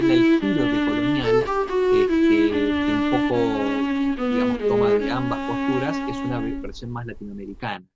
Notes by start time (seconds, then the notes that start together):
0.00 E4
0.41 D4
1.23 A4
1.46 G4
1.68 F#4
2.08 E4
2.52 D4
3.32 C#4
4.17 B3
4.59 G#3
5.00 C#4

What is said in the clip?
es la, el giro de colonial, este, que un poco digamos, toma de ambas posturas, es una versión más latinoamericana,